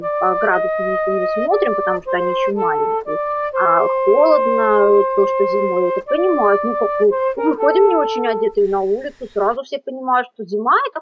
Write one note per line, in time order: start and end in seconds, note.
0.00 0.49 D5
0.49 1.49 D#5
1.49 1.99 D5
2.05 2.52 C5
2.52 3.03 A4
3.04 3.52 D5
3.52 6.04 C5
6.05 7.06 D5
7.09 7.34 C5
7.34 7.55 A#4
7.55 8.56 A4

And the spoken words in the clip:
по градусу мы не смотрим, потому что они еще маленькие. А холодно, то, что зимой, это понимают. Ну, как мы выходим не очень одетые на улицу, сразу все понимают, что зима– это